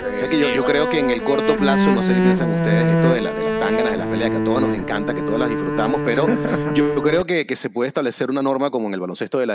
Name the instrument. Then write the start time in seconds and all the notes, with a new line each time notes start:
cello
0.00 B3
1.20 A3
1.58 G3
1.97 F#3
2.37 E3
3.17 A3
3.96 A2
4.79 D3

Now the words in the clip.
Eh, que yo, yo, creo que en el corto plazo, no sé qué piensan ustedes, esto de, la, de las tánganas, de las peleas, que a todos nos encanta, que todas las disfrutamos, pero yo creo que, que se puede establecer una norma como en el baloncesto de la